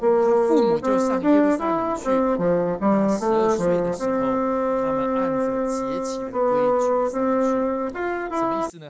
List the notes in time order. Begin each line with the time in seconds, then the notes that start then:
0.00 A#3
0.81 C4
1.21 D4
1.59 E4
2.03 C4
2.38 F3
2.80 G3
3.19 A3
3.57 F3
3.98 C4
6.32 B3
7.12 C4
7.94 F4
8.30 E4